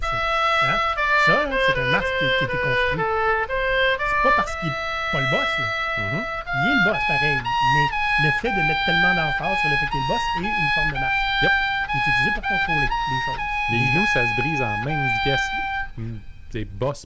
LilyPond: \new Staff \with { instrumentName = "oboe" } { \time 4/4 \tempo 4 = 121 e''2 d''4 c''8 b'8 | c''4 b'4 a'4 c''4 | d''4 e''2.~ | e''4 f''4 gis''4 ais''4 |
gis''4 g''2 gis''4 | ais''4 gis''4 g''2 | gis''4 g''8 gis''8 ais''4 gis''4~ | gis''2 g''2 | }